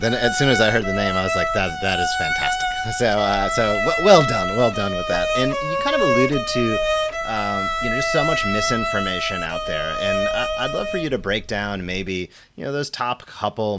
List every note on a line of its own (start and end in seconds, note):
0.00 0.79 F#5
0.83 1.61 E5
1.61 3.17 F#5
3.17 4.73 E5
4.73 5.52 D#5
5.52 6.31 C#5
6.32 7.11 D#5
7.12 9.48 E5
9.49 11.07 D#5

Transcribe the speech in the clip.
Then as soon as I heard the name, I was like, that that is fantastic. So uh, so w- well done, well done with that. And you kind of alluded to um, you know, just so much misinformation out there. And I, would love for you to break down maybe, you know, those top couple